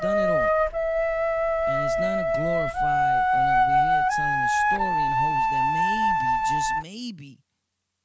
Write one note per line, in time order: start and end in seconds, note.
0.00 0.68 D#5
0.72 2.73 E5
2.73 4.09 F#5
4.09 4.77 G#5
4.78 6.82 A5